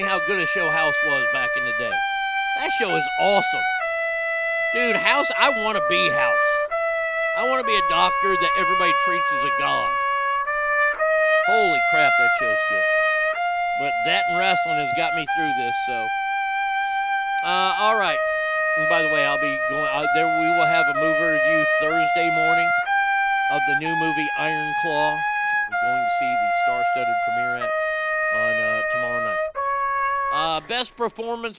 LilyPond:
\new Staff \with { instrumentName = "trumpet" } { \time 4/4 \tempo 4 = 63 d''2 g''4 fis''4 | e''2 d''4 e''4 | cis''2. d''8 dis''8 | f''4 dis''4 f''2 |
g''2. dis''4~ | dis''4 f''4 dis''4 f''4 | g''4 gis''2 f''4~ | f''4 dis''2 cis''4 | }